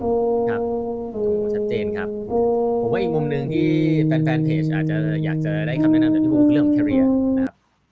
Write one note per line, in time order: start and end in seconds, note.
0.00 1.12 A#3
1.12 2.28 G#3
2.30 3.45 A#3
3.45 5.74 D#3
5.74 6.31 D#4
6.31 6.89 D4
6.89 7.47 C4